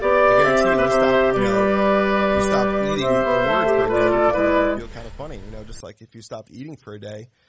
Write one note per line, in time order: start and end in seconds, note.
0.00 0.44 B3
0.00 3.44 G4
0.00 0.64 D5
0.00 0.43 D5
0.43 0.88 C4
0.43 1.32 E5
0.64 0.75 C5
0.77 0.88 B4
0.88 1.34 C3
0.88 1.33 C5
1.32 3.02 G3
1.32 2.99 B4
1.32 2.99 D5
2.99 3.24 C4
2.99 3.88 C5
2.99 3.89 E5
3.24 3.46 B3
3.44 4.34 A3
3.44 3.65 A4
3.65 3.88 G4
3.88 4.32 F4
3.88 4.10 B4
3.88 4.80 D5
4.10 4.32 A4
4.32 4.80 G#3
4.32 4.76 E4
4.32 4.77 B4